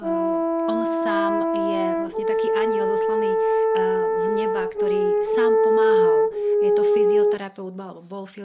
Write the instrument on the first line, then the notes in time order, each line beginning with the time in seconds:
horn
0.01 E4
2.12 A4
4.75 G#4
5.25 A4
6.31 G#4